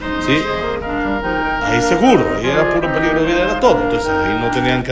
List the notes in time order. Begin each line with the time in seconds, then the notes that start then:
0.00 G#3 D#4 C5 D#5
0.43 G#4
0.61 A#3
0.80 G#3 D4 A#4 F5
1.03 G3
1.20 F3 D#4 G5
1.40 D#3
1.60 A#3 D4 F5
2.00 C4 D#4 D#5
2.40 F3 F4 G#4 D5
2.80 C4 D#4 G4 D#5
3.03 A#3
3.22 G#3 C5 F5
3.63 A#3 D4 A#4
4.01 D#3 D#4 G5
4.43 D4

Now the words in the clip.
¿sí? Ahí seguro, ahí era puro peligro de vida, era todo, entonces ahí no tenían que